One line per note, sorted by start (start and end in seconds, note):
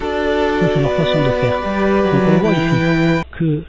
0.00 0.78 D4
0.00 1.60 F#4
0.00 0.79 A4
0.00 2.43 D5
0.82 1.63 B3
0.82 3.23 B4
1.60 2.04 G3
1.60 2.41 G4
2.04 2.41 F#3
2.41 3.22 E3
2.41 3.23 E4
2.41 3.23 G5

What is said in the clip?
Ça c'est leur façon de faire. Donc on voit ici que